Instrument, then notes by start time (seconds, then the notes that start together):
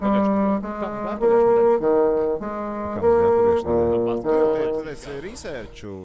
bassoon
0.00 G3
0.61 G#3
1.19 A#3
1.79 D#3
2.39 G#3
3.01 A#3
3.63 A#2
4.23 D#3